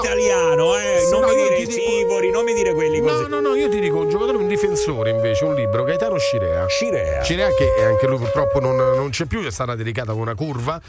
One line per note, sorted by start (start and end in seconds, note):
0.00 0.81 B4
0.81 1.63 C5
1.64 3.28 A#4
3.28 4.92 G#4
4.94 7.37 C#5
7.37 8.19 C5
8.21 8.62 C#5
8.62 9.03 C5